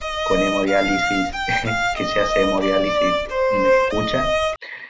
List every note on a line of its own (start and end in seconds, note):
0.01 0.66 D#5
0.66 1.32 F5
1.32 1.65 G5
1.65 1.95 F5
1.95 2.60 D#5
2.61 3.26 D5
3.29 3.90 C5
3.90 4.55 D#5